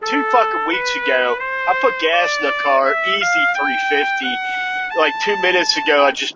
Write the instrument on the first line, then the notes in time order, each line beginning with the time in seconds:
trumpet
0.01 A4
0.71 B4
1.39 C5
2.12 D5
2.84 E5
3.20 F5
3.55 G5
4.22 F#5
4.90 A5
5.96 G5